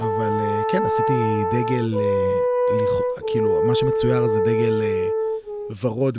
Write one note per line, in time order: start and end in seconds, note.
0.00 1.91 A4
1.92 3.20 B4
3.21 5.43 A4
5.43 5.73 G#4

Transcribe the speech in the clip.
אבל אה, כן, עשיתי דגל, אה, כאילו, מה שמצויר זה דגל אה, ורוד